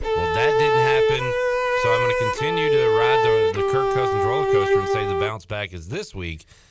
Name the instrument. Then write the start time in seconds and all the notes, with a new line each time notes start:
violin
0.03 A4
1.18 B4
2.36 A4
3.55 G4